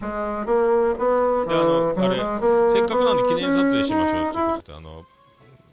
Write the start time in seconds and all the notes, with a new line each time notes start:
0.01 G#3
0.46 A#3
0.98 B3
1.45 E3
1.95 F#3
2.16 G#3
2.40 A#3
2.90 B3
3.39 C#4
3.88 D#4
4.34 E4